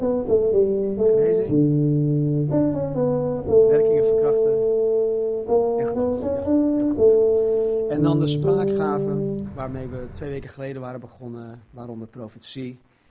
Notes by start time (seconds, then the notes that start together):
0.00 B3
0.28 A3
0.52 G3
0.97 A3
1.49 D3
2.50 D4
2.73 C#4
2.94 B3
3.48 A3
5.48 A#3
5.95 B3
6.21 C#4
6.45 D4
6.97 A3
7.94 D3
8.43 G3